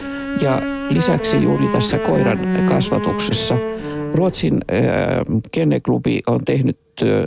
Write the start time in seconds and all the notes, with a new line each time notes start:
0.00 C#4
0.95 B3
1.18 A3
1.41 G#3
1.92 A3
2.13 G3
2.35 F#3
2.83 G#3
3.33 A3
3.79 D3